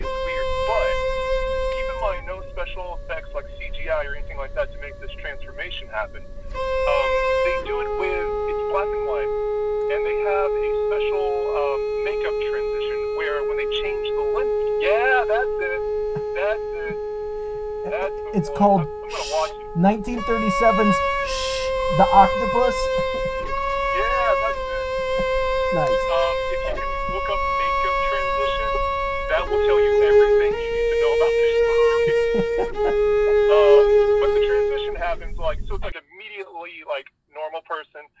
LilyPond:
\new Staff \with { instrumentName = "viola" } { \time 4/4 \tempo 4 = 55 c''2 cis''2~ | cis''2 c''4 gis'4~ | gis'1~ | gis'1~ |
gis'2~ gis'8 cis''4 c''8~ | c''4. cis''4 c''4.~ | c''8 cis''2~ cis''8 gis'4 | ais'2 gis'2 | }